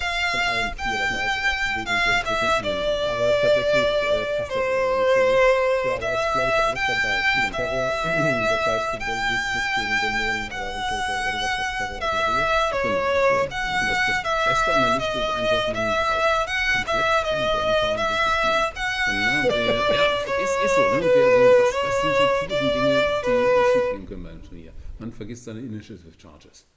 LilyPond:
\new Staff \with { instrumentName = "violin" } { \time 4/4 \tempo 4 = 80 f''4 g''4. f''8 e''8 d''8~ | d''2 c''2 | e''4 g''4 e''2 | g''2 fis''2 |
e''4 cis''4 fis''4 e''4 | dis''4 e''4 fis''8 e''8 dis''4 | e''4 fis''4 d''4 cis''4 | b'4 cis''4 d''4 b'4 | }